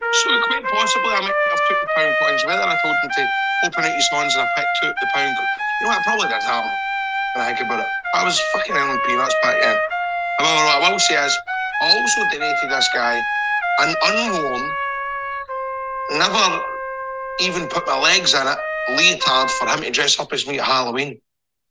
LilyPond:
\new Staff \with { instrumentName = "trumpet" } { \time 4/4 \tempo 4 = 97 ais'4 c''4 d''4 dis''4 | f''4 g''4 f''2 | g''4 gis''4 g''2~ | g''4 f''8 dis''8 cis''4 dis''4 |
f''2~ f''8 fis''8 gis''4 | f''8 fis''8 gis''4 f''8 dis''8 cis''4~ | cis''4 c''2.~ | c''2 dis''4 c''4 | }